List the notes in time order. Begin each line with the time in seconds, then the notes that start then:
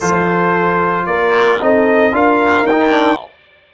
0.00 F3 F4 A4 C5
1.06 A#3 A#4 D5
1.59 C4 D#4 A4 D#5
2.12 D4 F4 A#4 F5
2.62 D#4 G5
2.70 D#4
2.90 D4